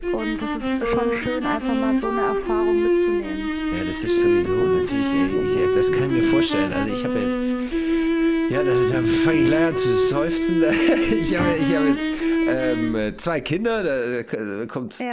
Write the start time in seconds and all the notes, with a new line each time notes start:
0.02 F4
0.18 D#4
0.40 D4
0.60 C4
0.80 A#3
1.21 D#4
1.42 D4
1.60 C4
2.02 G4
2.45 F4
3.22 D#4
4.05 F4
4.45 F#4
4.88 C#4
5.27 F#4
6.09 E4
6.48 D4
6.70 C#4
6.87 B3
7.71 E4
8.52 F#4
8.91 E4
9.71 F#4
10.14 E4
11.36 D4
11.57 C#4
11.95 D#4
12.20 E4
12.57 D#4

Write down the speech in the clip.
Und das ist schon schön, einfach mal so eine Erfahrung mitzunehmen. Ja, das ist sowieso natürlich, ey, ich, das kann ich mir vorstellen. Also ich habe jetzt ja, da, da fange ich gleich an zu seufzen. Ich habe ich hab jetzt ähm, zwei Kinder, da kommt das ja.